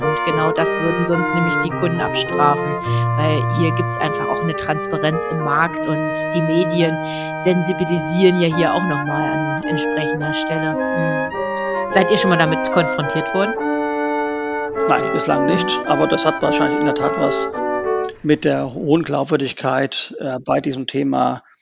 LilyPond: <<
  \new Staff \with { instrumentName = "trumpet" } { \time 4/4 \tempo 4 = 106 d''4 dis''4 f''4 dis''4~ | dis''4 d''2.~ | d''2 dis''2 | g''2. gis''4 |
g''4 gis''4 g''4 gis''4 | ais''4 gis''4 g''8 f''8 g''4 | fis''2 e''4 d''4 | g''4 fis''4 e''4 d''4 | }
  \new Staff \with { instrumentName = "horn" } { \time 4/4 ais'2.~ ais'8 a'16 g'16 | a'4 ais'2.~ | ais'1~ | ais'1~ |
ais'2. c''4 | cis''4 c''2 ais'8 a'8~ | a'2~ a'8 g'8 fis'4 | e'4 a'4. g'8 fis'4 | }
  \new Staff \with { instrumentName = "trombone" } { \time 4/4 f'4 g'4 f'4 g'8 dis'8 | c'8 f'2.~ f'8 | g'4 gis'8 f'8 dis'2~ | dis'2. f'4 |
dis'4 ais4 dis'2 | g'8. f'4~ f'16 dis'4 e'4 | d'2 cis'4 d'4 | e'4 d'4 cis'4 d'8 fis'8 | }
  \new Staff \with { instrumentName = "tuba" } { \time 4/4 ais8 a8 g8 f8 dis8 d8 c4 | f4 ais,2 gis4 | g4 ais4 dis2~ | dis2 dis'4 d'4 |
dis'4 d'4 dis'4 c'4 | g4 gis8 ais8 c'4 cis'4 | d'2 a4 b4 | cis'4 d'4 a4 b8 a8 | }
>>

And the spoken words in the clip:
Und genau das würden sonst nämlich die Kunden abstrafen, weil hier mhm. gibt's einfach auch eine Transparenz im Markt und die Medien sensibilisieren ja hier auch nochmal an entsprechender Stelle. Mhm. Seid ihr schon mal damit konfrontiert worden? Nein, ja. bislang nicht. Aber das hat wahrscheinlich in der Tat was mit der hohen Glaubwürdigkeit äh, bei diesem Thema,